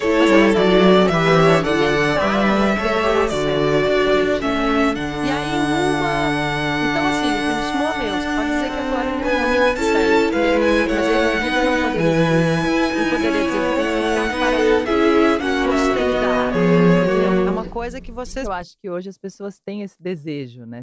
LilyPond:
<<
  \new Staff \with { instrumentName = "violin" } { \time 4/4 \tempo 4 = 109 cis''4 d''4 e''4 fis''4 | e''2 d''2 | e''4 fis''2.~ | fis''1~ |
fis''8. gis''4 a''4 f''8 gis''8 fis''16~ | fis''4.~ fis''16 gis''2~ gis''16~ | gis''4 fis''2 e''4 | fis''8 e''8 dis''4 cis''2 | }
  \new Staff \with { instrumentName = "violin" } { \time 4/4 a'2 b'8 cis''8 d''4~ | d''4 cis''4 a'2~ | a'1~ | a'1~ |
a'8. b'4 a'4 b'4 cis''16~ | cis''8. b'2.~ b'16 | cis''2 b'8 a'8 gis'4 | fis'2 gis'4 fis'4 | }
  \new Staff \with { instrumentName = "viola" } { \time 4/4 e'4 fis'4 g'4 a'4 | b'4 a'8 g'8 fis'2 | cis'4 d'2.~ | d'1~ |
d'4.~ d'16 e'2~ e'16~ | e'8. dis'4 e'2~ e'16~ | e'2 dis'4 e'4 | cis'4 b2 ais4 | }
  \new Staff \with { instrumentName = "cello" } { \time 4/4 a8 g8 fis4 e4 d4 | g4 a4 d4 d'4 | a4 d2.~ | d2~ d8. d'4 c'16~ |
c'8. b4 cis'4 gis4 a16~ | a8. b4 e4~ e16 e'8 dis'8 | cis'8 b8 a4 b4 cis'4 | ais4 b4 f4 fis4 | }
>>